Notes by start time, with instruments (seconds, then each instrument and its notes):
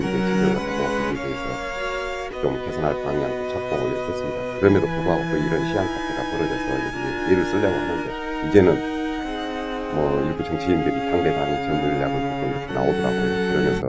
0.00 cello F#3, viola C#4, violin A#4 F#5
0.55 cello G#3, violin B4
1.14 cello A#3, violin C#5 F5
1.76 viola F#4
2.32 cello B3, violin B4 D#5
3.48 cello B2
4.60 cello E3, viola E4, violin G#5
5.78 cello D#4
6.91 cello D4, viola F4, violin A#4
8.06 cello D#4, viola D#4, violin F#5
9.23 cello C4, violin G#4
10.37 cello C#4, viola C#4, violin F5
11.54 cello C#3
12.67 cello F#3, violin A4 F#5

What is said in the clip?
이제 지적을 하고 거기에 대해서 좀 개선할 방향도 찾고 이렇게 했습니다. 그럼에도 불구하고 또 이런 시향 사태가 벌어져서 여기에 예를 쓰려고 하는데 이제는 뭐 일부 정치인들이 당대 당의 전략을 굽고 이렇게 나오더라고요. 그러면서